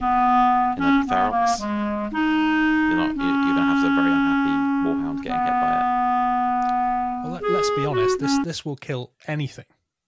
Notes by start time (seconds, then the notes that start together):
0.00 B3
0.77 C#4
1.06 B3
1.30 A#3
1.58 G#3
2.11 D#4
3.15 C#4
5.26 B3
7.40 G#4
7.89 F#4
8.18 C#4